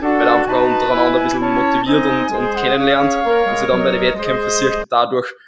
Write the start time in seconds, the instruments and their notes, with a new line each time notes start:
0.00 bassoon D4, clarinet F#4, oboe A4, flute F#5
0.46 bassoon D#4, oboe B4, flute A5
0.90 bassoon E4, clarinet E4, flute G#5
1.40 bassoon C#4, oboe C#5, flute A5
1.84 bassoon C4, clarinet D#4, oboe D#5, flute G#5
2.28 bassoon G#3, clarinet G#4, oboe C5
2.54 flute F#5
2.75 bassoon C#4, oboe C#5, flute F5
3.24 bassoon A#3, clarinet A#4
3.45 bassoon G#3
3.71 bassoon F#3, flute D#5
4.13 bassoon G#3, clarinet G#4, oboe C5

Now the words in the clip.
halt einfach auch untereinander ein bisschen motiviert und, und kennenlernt und sich dann bei den Wettkämpfen sieht und dadurch